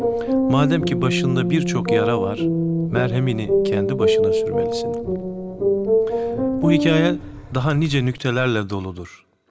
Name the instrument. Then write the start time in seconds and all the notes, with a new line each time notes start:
tuba
0.00 A#3
0.26 C4
0.80 F3
1.86 A#3
2.37 E3
2.92 F#3
3.47 G3
3.98 A3
4.52 A#3
5.05 F#3
5.60 G3
5.86 A3
6.10 A#3
6.36 C4
6.62 D4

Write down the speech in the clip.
Madem ki başında birçok yara var, merhemini kendi başına sürmelisin. Bu hikaye daha nice nüktelerle doludur